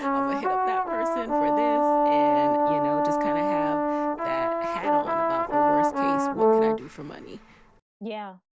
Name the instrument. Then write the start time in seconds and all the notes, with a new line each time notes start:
trombone
0.00 C#4
0.43 F#4
0.86 E4
1.27 D4
4.18 E4
4.83 D4
5.06 E4
5.50 D4
5.92 C#4
6.35 A3